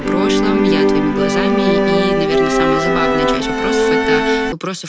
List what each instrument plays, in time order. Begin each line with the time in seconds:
0.00 cello G3, viola B3, violin D4 G4
1.15 violin G4 D5
2.28 viola C4, cello C4, violin E5
2.83 cello B3
3.37 cello A3, violin A4 F#5